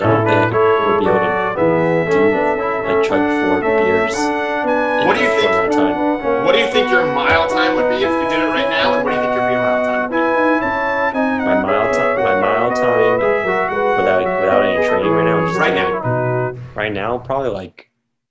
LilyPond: <<
  \new Staff \with { instrumentName = "trumpet" } { \time 4/4 \tempo 4 = 116 a'8 b'8 cis''4 d''4 e''4~ | e''2 fis''4 e''4 | fis''4 gis''4 e''4 fis''4~ | fis''2.~ fis''8 gis''8~ |
gis''4. fis''2 gis''8~ | gis''8 a''4 gis''8 fis''8 e''4 fis''8 | e''8 dis''4 e''4 fis''4 e''8 | dis''4 cis''2 b'4 | }
  \new Staff \with { instrumentName = "horn" } { \time 4/4 e'4 a'2 gis'4 | a'1~ | a'4 b'4 a'4. b'8 | cis''4 b'2.~ |
b'8 cis''4 dis''2 b'8~ | b'8 cis''4 dis''4 cis''4.~ | cis''8 b'4. ais'8 b'8 cis''4~ | cis''8 b'4. ais'4 fis'4 | }
  \new Staff \with { instrumentName = "trombone" } { \time 4/4 cis'8 d'8 e'4 fis'4 b4 | cis'8 d'8 e'8 cis'8 d'4 a4 | d'2 e'4 d'4 | cis'4 fis'4 e'8 fis'8 dis'8 e'8~ |
e'4. fis'2 e'8~ | e'4. dis'4 gis'4 fis'8~ | fis'4. gis'8 fis'2~ | fis'8 gis'16 a'16 gis'4 fis'8. e'16 dis'4 | }
  \new Staff \with { instrumentName = "tuba" } { \time 4/4 a,4 a8 gis8 fis4 e4 | a8 b8 cis'8 a8 d'4 cis'4 | d'4 b4 cis'4 d'4 | ais4 b4 cis'8 dis'8 b8 e'8 |
dis'8 cis'8 b2~ b8 e'8 | dis'8 cis'4 c'4 cis'8 b8 ais8~ | ais8 b8 a8 gis8 fis8 gis8 ais8 fis8 | b4 e4 fis4 b,4 | }
>>